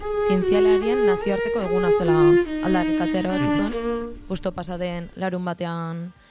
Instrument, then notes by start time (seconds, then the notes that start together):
viola
0.00 G#4
0.42 F#4
0.81 G#4
1.21 A#4
1.64 G#4
2.04 F4
2.46 D#4
3.30 D4
3.72 A#3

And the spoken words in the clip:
zientzialarien nazioarteko eguna zela aldarrikatzea erabaki zuen, justo pasaden larun batean